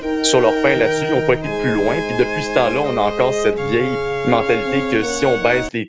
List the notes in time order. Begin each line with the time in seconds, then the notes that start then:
0.00 D#4 A#4 G5
0.72 D#3
1.41 G#3 C5 G#5
2.83 G#4 D#5
3.57 C#3 C#5 F5
4.30 C#4
4.65 C4
4.99 A#3 C#4 F#5
5.36 D#4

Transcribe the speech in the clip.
sur leur fin là-dessus. Ils n'ont pas été plus loin. Puis depuis ce temps-là, on a encore cette vieille mentalité que si on baisse les